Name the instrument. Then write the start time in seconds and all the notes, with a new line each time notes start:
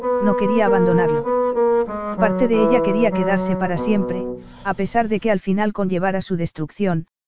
bassoon
0.00 B3
0.64 A#3
1.22 B3
1.54 A#3
1.87 G#3
2.16 F#3
2.51 E3
3.10 F#3
3.74 B2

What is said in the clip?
no quería abandonarlo. Parte de ella quería quedarse para siempre, a pesar de que al final conllevara su destrucción,